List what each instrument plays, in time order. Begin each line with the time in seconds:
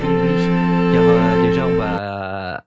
0.00 cello F3, viola C4, violin A4